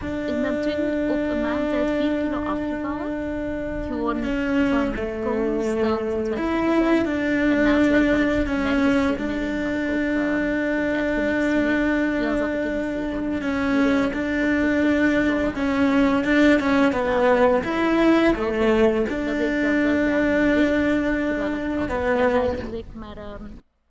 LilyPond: \new Staff \with { instrumentName = "cello" } { \time 4/4 \tempo 4 = 85 d'1~ | d'2 cis'4 a4~ | a4 e'4 d'2 | cis'4 d'2.~ |
d'2. cis'4 | d'2 cis'4 d'8 cis'8 | b4 e'4 a4 d'4~ | d'2. b4 | }